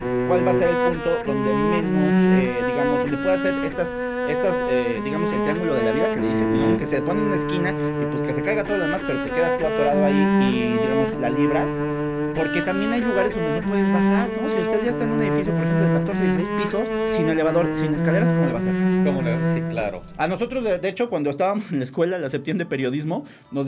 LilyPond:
\new Staff \with { instrumentName = "cello" } { \time 4/4 \tempo 4 = 97 b,4 b8 ais8 gis4 fis4 | b4 cis'4 b2 | gis4 a4 a,4 d4~ | d2 d'8 cis'8 b8 a8 |
g4 a4 d2 | d'8 cis'8 b8 a8 g4 a4 | d4 e4 fis8 gis8 a4 | dis4 e4 fis4 e4 | }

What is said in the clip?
cuál va a ser el punto donde menos, eh, digamos, donde pueda hacer estas, estas eh, digamos, el triángulo de la vida que le dicen, ¿no? Que se pone en una esquina y pues que se caiga todo lo demás, pero te quedas tú atorado ahí y, digamos, la libras. Porque también hay lugares donde no puedes bajar, ¿no? Si usted ya está en un edificio, por ejemplo, de 14, 16 pisos, sin elevador, sin escaleras, ¿cómo le va a hacer? ¿Cómo le.? Sí, claro. A nosotros, de, de hecho, cuando estábamos en la escuela, la septiembre de periodismo, nos